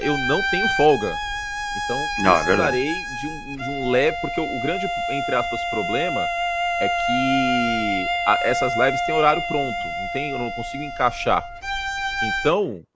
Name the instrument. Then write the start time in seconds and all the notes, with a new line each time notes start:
violin
0.00 G5
0.88 G#5
3.58 F5
11.61 G5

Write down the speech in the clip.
eu não tenho folga. Então, ah, é precisarei de, um, de um leve, porque o, o grande, entre aspas, problema é que a, essas lives têm horário pronto, não tem, eu não consigo encaixar. Então,